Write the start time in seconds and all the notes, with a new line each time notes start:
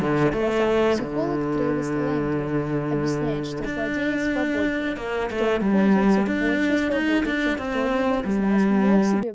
0.00 D3
0.32 A3
0.99 D3
3.64 D4
4.96 A#3
5.30 A3
5.60 G3
6.26 D4
6.91 D#4
7.25 D4
7.58 C4
8.24 G3